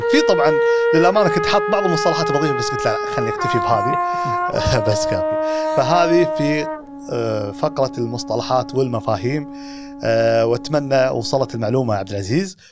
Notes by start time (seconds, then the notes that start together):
0.00 A#4
1.14 G#4
3.38 F4
4.55 D#4
6.79 C#4